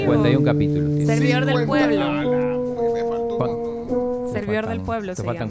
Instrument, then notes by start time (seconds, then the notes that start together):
tuba
0.00 D3
1.70 D4
2.22 B3
2.75 A#3
3.89 B3